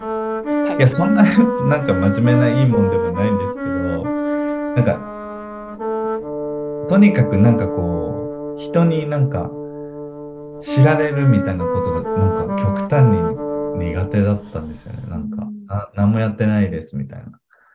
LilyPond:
\new Staff \with { instrumentName = "bassoon" } { \time 4/4 \tempo 4 = 135 a4 d'4 cis'4 b4 | cis'4 d'4 ais4 b4 | cis'4 d'2 gis4~ | gis4 a4 d2~ |
d1~ | d1 | d'4 cis'4 b4 a4 | g4 a4 d2 | }